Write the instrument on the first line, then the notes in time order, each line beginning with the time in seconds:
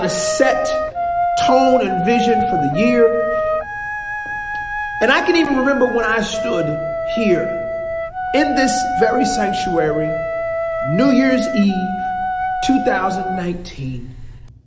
flute
0.00 D#5
0.93 F5
1.84 F#5
2.73 D#5
3.60 G#5
6.30 E5
8.09 F#5
9.86 E5
11.66 F#5